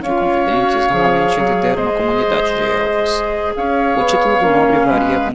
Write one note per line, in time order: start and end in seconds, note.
0.00 0.88 C#4
0.00 0.47 F4
0.00 1.76 C#5
0.00 1.76 F5
0.47 0.89 F#4
0.89 1.36 F3
0.89 4.42 G#4
1.37 1.77 F#3
1.76 3.54 G#3
1.76 3.52 C5
1.76 3.52 D#5
3.55 3.97 C#4
3.55 4.87 C#5
3.55 5.31 F5
3.97 4.42 B3
4.42 4.86 A#3
4.42 5.30 C#4
4.87 5.32 G#3
4.87 5.31 B4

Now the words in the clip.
de confidentes, normalmente lidera uma comunidade de elfos. O título do nobre varia com